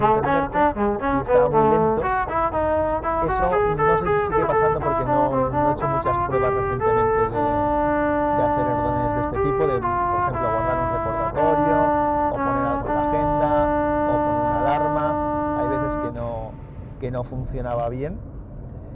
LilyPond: \new Staff \with { instrumentName = "trombone" } { \time 4/4 \tempo 4 = 119 a8 cis'8 d'8 gis8 cis'8 b8 a4 | fis'8 e'8 dis'4 e'8 fis'8 gis'8 a'8 | gis'8 a'16 e'16 a'8 e'8 d'8 c'8 d'8 e'8 | f'8 g'4 a'4 d'4.~ |
d'2~ d'8 g'4 f'8~ | f'8 e'2 d'4.~ | d'8 cis'4 d'2~ d'8~ | d'1 | }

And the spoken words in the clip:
entenderte y estaba muy lento. Eso no sé si sigue pasando porque no, he hecho muchas pruebas recientemente de, hacer órdenes de este tipo, de por ejemplo guardar un recordatorio o poner algo en la agenda o poner una alarma. Hay veces que no, que no funcionaba bien.